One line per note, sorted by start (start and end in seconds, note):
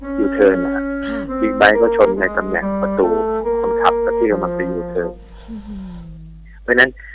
0.00 1.27 C#4
1.27 1.70 C4
1.72 2.15 A#3
2.15 2.58 G#3
2.60 3.00 G3
3.00 3.43 A3
3.43 4.29 A#3
4.29 5.15 F3